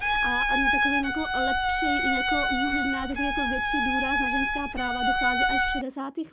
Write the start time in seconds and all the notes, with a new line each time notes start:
0.00 G#5
1.03 F#5
3.15 G#5
4.77 F#5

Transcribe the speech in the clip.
A, a na takovým jako lepší, jako možná takový jako větší důraz na ženská práva dochází až v 60.